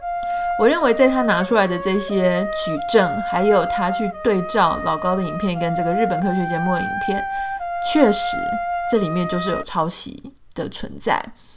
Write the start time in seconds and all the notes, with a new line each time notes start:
0.00 F5
0.71 D#5
1.39 C#5
2.08 D#5
2.76 F5
4.12 D#5
5.52 F5
6.21 G5
7.59 F5
8.94 D#5